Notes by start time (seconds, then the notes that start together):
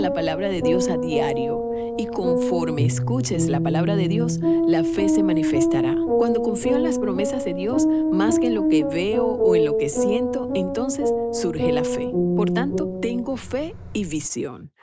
0.00 C#4
0.61 B3
1.11 A#3
2.23 B3
2.77 B2
3.32 E3
4.41 E4
4.97 D#4
5.53 E4
6.07 A#3
6.63 B3
7.14 C#4
7.72 D#4
8.27 E4
8.55 D#4
8.79 C#4
9.12 B3
9.37 A3
9.95 B3
10.49 C#4
11.00 A#3
11.59 B3
12.12 F3
12.71 F#3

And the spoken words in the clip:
la palabra de Dios a diario y conforme escuches la palabra de Dios, la fe se manifestará. Cuando confío en las promesas de Dios más que en lo que veo o en lo que siento, entonces surge la fe. Por tanto, tengo fe y visión.